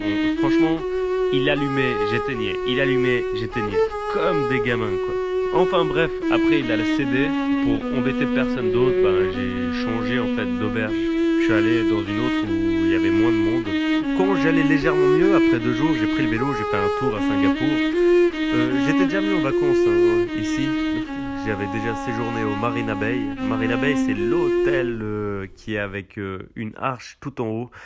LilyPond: \new Staff \with { instrumentName = "viola" } { \time 4/4 \tempo 4 = 77 dis'8 e'8 fis'4 gis'4 fis'4~ | fis'8 gis'16 a'16 gis'4 fis'2 | e'8 dis'8 cis'4 b4 fis4 | b2 e'4. dis'8 |
e'4. dis'8 cis'4 fis'8 e'8 | dis'4 gis'4 cis'8 dis'8 f'8 dis'8 | cis'8 dis'8 f'4 dis'4 cis'4~ | cis'2 c'4 f'4 | }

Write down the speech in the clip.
on- franchement, il allumait, j'éteignais, il allumait, j'éteignais, comme des gamins quoi. Enfin bref, après il a cédé pour embêter personne d'autre. Ben j'ai changé en fait d'auberge. Je suis allé dans une autre où il y avait moins de monde. Quand j'allais légèrement mieux, après deux jours, j'ai pris le vélo, j'ai fait un tour à Singapour. Euh, J'étais déjà venu en vacances hein, ici. J'avais déjà séjourné au Marina Bay. Marina Bay, c'est l'hôtel euh, qui est avec euh, une arche tout en haut.